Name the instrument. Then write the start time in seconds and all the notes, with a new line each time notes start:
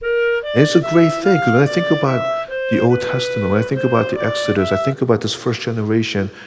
clarinet
0.01 A#4
0.42 D5
0.82 E5
1.23 F5
1.64 D5
2.06 E5
2.48 C5
2.89 B4
3.73 C5
4.15 D5
4.56 E5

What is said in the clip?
And it's a great thing because when I think about the Old Testament, when I think about the Exodus, I think about this first generation.